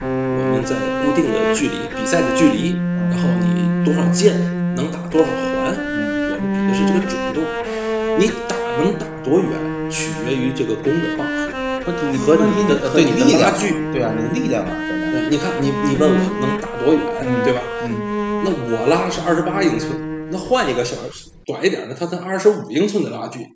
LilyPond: \new Staff \with { instrumentName = "cello" } { \time 4/4 \tempo 4 = 94 c4 c'4 a8 ais8 c'4 | f1 | c'4 d'4 g4 c'8 ais8 | a4 ais4 dis2~ |
dis4 dis'8 d'8 c'8 ais8 gis4 | ais4 dis2 dis'4 | ais8 gis8 fis8 gis8 ais4 b8 ais8 | gis4 ais4 dis2 | }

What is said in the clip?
我们在固定的距离比赛的距离，然后你多少箭能打多少环，嗯，我们比的是这个准度，你打能打多远取决于这个弓的磅数。不，你和你的和你的拉距，对啊，你的力量啊，在哪？你看，你你问我能打多远，对吧？嗯，那我拉是二十八英寸，那换一个小短一点的，它才二十五英寸的拉距，